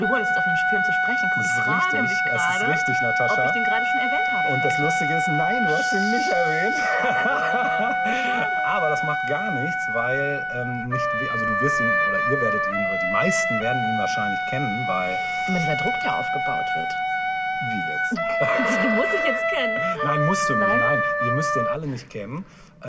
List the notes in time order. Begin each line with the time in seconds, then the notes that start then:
0.00 F#5
10.90 D5
12.71 E5
13.60 F#5
18.15 E5
19.98 D5